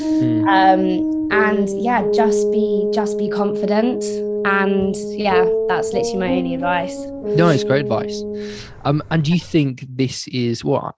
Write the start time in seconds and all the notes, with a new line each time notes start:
0.00 D#4
1.30 G3
1.97 G#3
5.29 A3
5.92 A#3
6.26 C4
6.59 C#4
7.22 G#3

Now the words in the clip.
Mm. Um, and yeah, just be just be confident. And yeah, that's literally my only advice. No, it's great advice. Um, and do you think this is well?